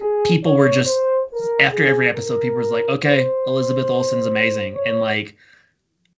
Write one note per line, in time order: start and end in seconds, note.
0.00 0.42 G#4
0.43 0.84 C#5
0.84 1.27 C5
1.32 1.70 A#4
1.70 2.13 G#4
2.14 2.99 A#4
3.01 4.73 C5
4.73 5.14 C#5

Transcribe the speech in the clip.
people were just after every episode, people was like, okay, Elizabeth Olsen's amazing. And like,